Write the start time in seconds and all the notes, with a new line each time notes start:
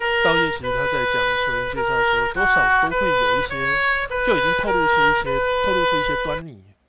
0.00 A#4
0.63 B4
1.76 A#4
2.35 F#4
2.90 B4
3.50 C#5
4.10 B4
4.66 A#4
5.25 B4